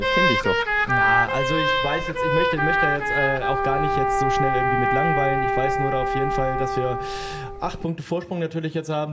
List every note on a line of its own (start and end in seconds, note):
0.01 0.43 C5
0.44 0.65 A#4
0.65 0.87 G#4
0.88 1.27 G4
1.27 2.12 C5
2.14 2.56 B4
2.56 2.98 G4
2.99 3.40 G#4
3.40 7.86 G4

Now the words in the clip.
Ich kenne dich doch. Na, also ich weiß jetzt, ich möchte, möchte jetzt äh, auch gar nicht jetzt so schnell irgendwie mit langweilen. Ich weiß nur da auf jeden Fall, dass wir acht Punkte Vorsprung natürlich jetzt haben.